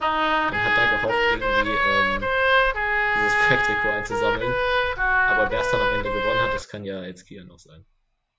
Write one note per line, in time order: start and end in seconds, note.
0.00 0.52 D#4
0.52 1.07 G#4
1.08 1.36 A#4
1.40 1.64 C5
1.64 2.19 C#5
2.21 2.74 C5
2.74 4.09 G#4
4.09 4.37 A#4
4.40 4.95 B4
4.96 5.50 F#4
5.50 6.04 B4
6.04 6.59 C5